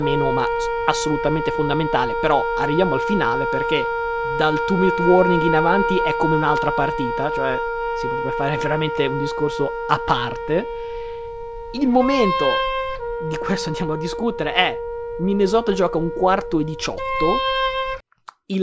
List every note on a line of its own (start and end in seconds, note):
0.00 11.99 A#4
11.99 12.98 C5
12.98 16.97 A#4
16.97 17.97 C5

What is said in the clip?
meno ma assolutamente fondamentale però arriviamo al finale perché dal 2 minute warning in avanti è come un'altra partita, cioè si potrebbe fare veramente un discorso a parte. Il momento di questo andiamo a discutere è Minnesota gioca un quarto e 18. Il